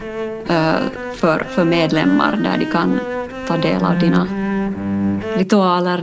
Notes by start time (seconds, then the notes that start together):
0.00 A3
0.47 D4
0.70 C4
0.94 B3
1.18 A#3
1.44 C4
1.91 D4
2.36 D#4
2.82 B3
3.30 C4
3.78 F3
4.26 G3
4.74 G2
5.21 A3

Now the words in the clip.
uh, för, för medlemmar där de kan ta del av dina ritualer,